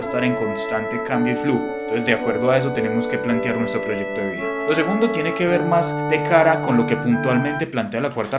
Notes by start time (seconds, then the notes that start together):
0.00 C#4 E4 A4 E5
1.09 D4 F#5
1.64 C#4
2.17 B3 B4
2.73 A3
3.27 G3 E5
4.35 A3 C#4 A4
5.46 D3 D4 F#5
7.10 E4 G5